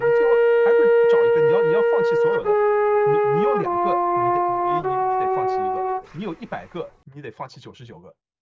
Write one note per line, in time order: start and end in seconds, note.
0.00 2.40 A#4
2.44 3.63 G#4
3.63 4.83 F4
4.83 6.03 F#4